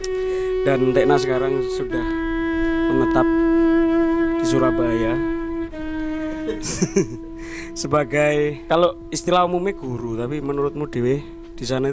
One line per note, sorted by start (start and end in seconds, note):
0.00 1.89 F#4
1.89 5.70 E4
5.71 6.66 D#4
6.66 11.89 E4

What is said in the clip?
Dan Tekna sekarang sudah menetap di Surabaya sebagai kalau istilah umumnya guru, tapi menurutmu Dewi di sana